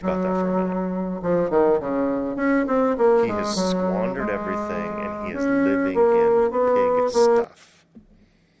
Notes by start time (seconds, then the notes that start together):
0.02 F#3
1.22 F3
1.50 D#3
1.80 C#3
2.36 C#4
2.66 C4
2.97 A#3
3.27 G#3
3.55 F#3
4.18 G#3
5.32 C#4
5.94 A#3
6.50 B3
7.13 A#3